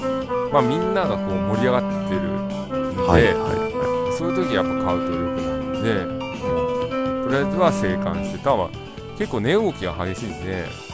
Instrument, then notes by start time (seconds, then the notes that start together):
bassoon
0.00 C4
0.27 B3
0.49 A3
1.01 G3
2.68 C4
2.95 B3
3.21 A3
3.70 B3
4.18 C4
6.39 B3
6.89 C4
7.39 G3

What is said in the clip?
まあみんながこう盛り上がってるんで、はいはいはい。そういう時やっぱ買うと良くないんでもうとりあえずは生還してたま結構値動きが激しいんで